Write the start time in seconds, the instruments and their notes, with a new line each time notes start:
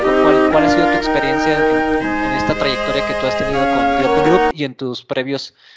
0.00 bassoon C4, cello D#4, viola G4, flute D#5
0.51 bassoon D4, cello F4, viola A#4, flute F5
1.01 bassoon D#4, cello D#4, flute G5
1.53 bassoon D#3
2.00 bassoon G#3, viola C5, flute G#5
2.52 cello G#4, flute D#5
3.52 bassoon C#4, viola C#5, flute F5
4.00 bassoon A#3, cello C#4, flute F#5
4.28 cello D#4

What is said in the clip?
¿Cuál, ¿Cuál ha sido tu experiencia en, en, esta trayectoria que tú has tenido con The Open Group y en tus previos,